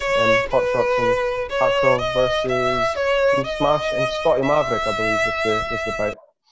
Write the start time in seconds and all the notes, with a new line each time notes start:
0.00 C#5
0.50 B4
1.49 C#5
1.98 D#5
2.48 E5
2.95 C#5
3.44 D#5
4.42 E5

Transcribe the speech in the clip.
Um Hot Shots and Hacksaw versus Team Smash and Scotty Maverick, I believe, was the was the bout.